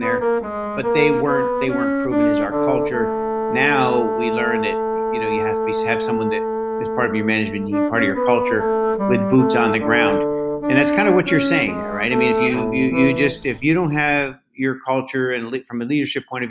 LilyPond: \new Staff \with { instrumentName = "bassoon" } { \time 4/4 \tempo 4 = 144 b8 ais8 gis4 ais4 b4 | cis'4 d'4 d4 a4~ | a1~ | a1~ |
a2~ a8 d'8 cis'8 b8~ | b8 a4 g4 a4 d8~ | d4. d'4. cis'4 | gis4 a4 a,4 e4 | }